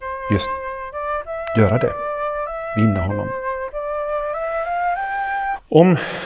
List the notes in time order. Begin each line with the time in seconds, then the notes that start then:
0.00 C5
0.92 D5
1.25 E5
1.86 D5
2.46 E5
3.08 C5
3.72 D5
4.33 E5
4.64 F5
4.95 G5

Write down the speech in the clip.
just göra det. Vinna honom. Om